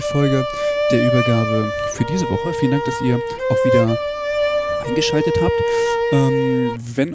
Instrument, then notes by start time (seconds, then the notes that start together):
violin
0.00 D5
1.97 A#4
3.38 C5
3.87 D5
4.83 A#4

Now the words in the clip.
Folge der Übergabe für diese Woche. Vielen Dank, dass ihr auch wieder eingeschaltet habt. Ähm, wenn